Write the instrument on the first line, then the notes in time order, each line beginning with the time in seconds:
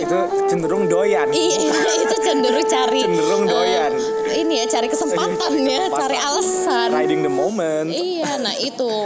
horn
0.01 F4
0.29 G4
0.62 A4
6.31 F#4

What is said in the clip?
itu cenderung doyan Iya, itu cenderung cari Cenderung eh, doyan. ini ya, cari kesempatan cari ya, cari alasan. riding the moment Iya, nah itu